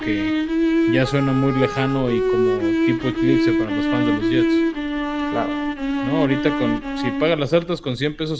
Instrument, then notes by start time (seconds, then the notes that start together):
viola
0.00 D#4
0.47 E4
1.02 G#4
2.07 F#4
2.60 E4
3.00 D#4
3.14 E4
3.68 D4
4.20 E4
4.75 D4
5.76 C#4
6.28 D4
6.81 C#4